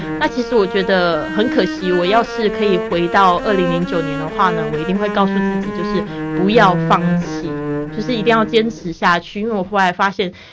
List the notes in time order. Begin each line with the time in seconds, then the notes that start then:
0.00 D#3
0.24 A#3
1.12 D#4
1.81 D4
2.04 C4
2.24 A#3
2.45 A3
2.94 A#3
3.38 C4
3.82 C#4
4.28 A3
4.75 A#3
4.95 G#3
5.17 G3
5.64 G#3
6.06 D#3
6.53 E3
6.98 F3
7.24 D#3
7.43 D3
7.87 D#3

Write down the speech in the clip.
那其实我觉得很可惜，我要是可以回到二零零九年的话呢，我一定会告诉自己，就是不要放弃，就是一定要坚持下去。因为我后来发现。